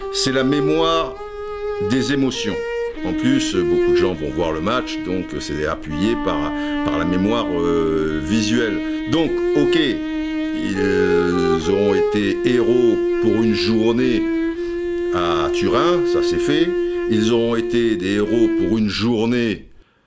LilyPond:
\new Staff \with { instrumentName = "viola" } { \time 4/4 \tempo 4 = 102 g'2 gis'2 | ais'4 dis'4 f'4 dis'4~ | dis'2 d'2~ | d'4.~ d'16 dis'2 f'16~ |
f'8. dis'4. gis'4 g'8 gis'16~ | gis'8. f'2. e'16~ | e'8. f'2.~ f'16~ | f'2. e'4 | }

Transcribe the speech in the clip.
c'est la mémoire des émotions. En plus, beaucoup de gens vont voir le match, donc c'est appuyé par, par la mémoire euh, visuelle. Donc, ok, ils auront été héros pour une journée à Turin, ça c'est fait. Ils auront été des héros pour une journée